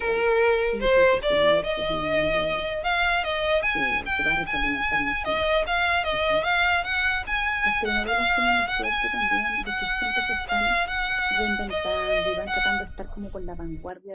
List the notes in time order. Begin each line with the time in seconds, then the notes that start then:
0.00 A#4
0.80 C5
1.22 D5
1.63 D#5
2.83 F5
3.23 D#5
3.62 G#5
4.05 G5
4.46 G#5
5.24 D#5
5.67 F5
6.03 D#5
6.43 F5
6.83 F#5
7.26 G#5
7.84 F#5
8.07 F5
8.67 F#5
8.83 G#5
9.66 F#5
10.48 F5
10.87 F#5
11.70 D#5
12.46 F#5